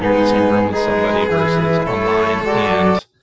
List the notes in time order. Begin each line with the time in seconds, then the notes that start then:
0.00 G#2 B3 D#4 G#4
0.71 G#3 D#4 G#4 B4
1.29 E3 E4
1.85 A3 A4 C#5
2.44 G#3 F#4 D5
2.68 F#3